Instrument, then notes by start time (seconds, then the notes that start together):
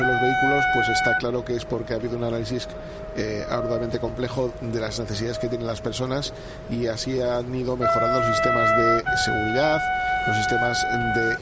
trumpet
0.00 F#5
1.21 D#5
7.81 E5
9.05 F#5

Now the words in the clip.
en los vehículos, pues está claro que es porque ha habido un análisis eh, complejo de las necesidades que tienen las personas y así han ido mejorando los sistemas de seguridad, los sistemas de